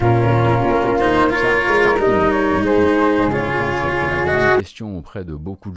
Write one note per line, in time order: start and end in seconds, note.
0.00 0.65 A#2
0.00 1.00 C#4
0.00 1.29 F4
0.00 0.99 A#4
0.69 1.67 A#3
0.99 1.29 D#4
0.99 1.32 C5
1.29 1.95 F4
1.29 2.62 A#4
1.29 1.99 C#5
1.67 1.99 G#3
1.99 2.62 G3
1.99 3.31 D#4
1.99 2.30 D#5
2.30 2.63 C#5
2.62 3.27 G#3
2.62 4.60 G#4
2.62 3.31 C5
3.27 4.59 C#3
3.27 4.26 F4
3.27 4.25 C#5
4.25 4.59 F#4
4.25 4.58 D#5